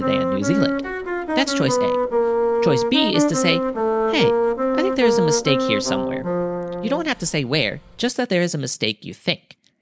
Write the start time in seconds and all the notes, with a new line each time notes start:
0.00 C4
0.40 C#4
0.83 F#4
1.04 F4
1.27 D#4
1.45 C#4
1.65 B3
2.10 A#3
2.92 D#4
3.12 D4
3.32 C4
3.74 A3
4.16 A#3
4.56 C4
4.99 A#3
5.44 C4
5.83 C3
6.23 F3